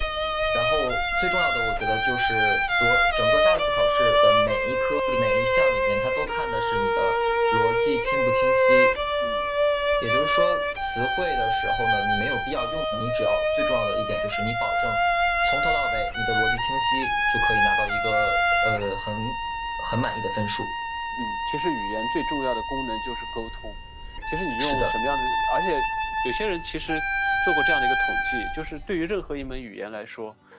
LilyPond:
\new Staff \with { instrumentName = "violin" } { \time 4/4 \tempo 4 = 67 dis''4 f''4 g''4 f''8 dis''8 | d''4 c''2 ais'4~ | ais'4 c''4 d''2 | g''2 dis''2 |
f''2 fis''8 ais''8 gis''4 | f''4 ais''2.~ | ais''2. a''4~ | a''2 g''2 | }